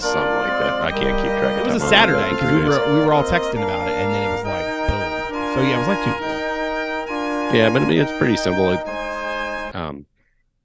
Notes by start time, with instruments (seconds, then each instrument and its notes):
0.00 bassoon A#3, trombone D4, oboe F4, violin D5
0.45 bassoon G#3, trombone C4
0.87 bassoon G3, trombone A#3, oboe G4, violin D#5
1.76 bassoon A3, trombone C4, oboe F4, violin F5
2.64 trombone A#3, bassoon A#3, violin D5
3.11 trombone C4, violin D#5
3.53 trombone D4, oboe A#4, violin F5
4.43 trombone D#4, bassoon D#4, violin G5
5.28 bassoon D4, trombone F4, violin G#5
6.19 bassoon D#4, trombone D#4, violin G5
7.06 bassoon D4, trombone F4, violin G#5
7.94 bassoon D#4, trombone D#4, violin G5
8.85 bassoon G#3, oboe C5, violin G#5